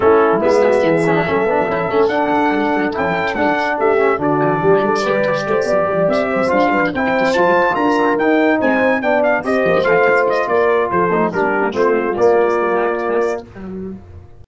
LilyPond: <<
  \new Staff \with { instrumentName = "trumpet" } { \time 4/4 \tempo 4 = 143 a'4 e''2.~ | e''4 fis''2 g''4 | fis''4 e''4 d''2~ | d''2~ d''8 e''4 f''8~ |
f''8 g''4 a''4 ais''4 g''8~ | g''8 gis''4 g''8 f''8 dis''4 f''8~ | f''8 dis''8 d''4 c''4 ais'4 | c''4 d''2. | }
  \new Staff \with { instrumentName = "horn" } { \time 4/4 e'4. fis'8 gis'4 a'4~ | a'1~ | a'4 g'4 fis'4 g'8 a'8 | b'4 c''8 d''4. c''4 |
b'8 c''2 ais'4.~ | ais'8 c''4 d''4 c''4.~ | c''4 ais'4 a'4 g'4 | f'1 | }
  \new Staff \with { instrumentName = "trombone" } { \time 4/4 cis'4 b4. cis'16 d'16 cis'8 d'8 | e'8 cis'8 d'2 e'4 | d'4. cis'8 d'2 | g'2.~ g'8 f'8~ |
f'8 e'4 f'2 dis'8~ | dis'4. d'4 g'4 f'8~ | f'2~ f'8 dis'8 d'4 | c'4 ais2. | }
  \new Staff \with { instrumentName = "tuba" } { \time 4/4 a4 gis4 e4 a8 b8 | cis'8 a8 d'2 cis'4 | d'4 a4 d4 g4~ | g4 a8 b8 g8 c'4 d'8~ |
d'8 c'4 f'4 d'4 dis'8~ | dis'8 c'4 b4 c'8 ais8 a8~ | a4 ais4 f4 g4 | a4 ais2. | }
>>